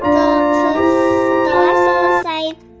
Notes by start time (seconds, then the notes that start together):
0.00 D4 F4 D5 A#5
0.74 E4 G4 C5
1.49 F4 A5